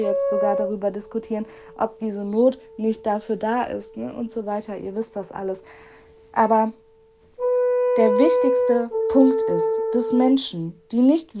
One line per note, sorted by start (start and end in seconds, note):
0.00 0.73 C#5
0.73 7.38 A4
7.38 8.87 B4
8.91 10.39 A4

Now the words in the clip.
jetzt sogar darüber diskutieren, ob diese Not nicht dafür da ist ne? und so weiter. Ihr wisst das alles. Aber der wichtigste Punkt ist, dass Menschen, die nicht